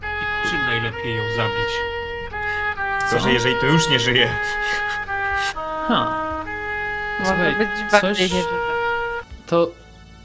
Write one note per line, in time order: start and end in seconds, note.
0.02 0.92 G#4
0.92 2.30 A#4
2.31 2.76 G#4
2.76 3.21 G4
3.21 4.14 A#4
4.15 5.06 G#4
5.06 5.53 G4
5.54 6.44 D#4
6.44 8.29 G#4
8.30 9.22 A#4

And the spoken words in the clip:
i czym najlepiej ją zabić. Co? Tylko, że jeżeli to już nie żyje. Ha. Może Słuchaj, być bardziej coś- nieżywe. To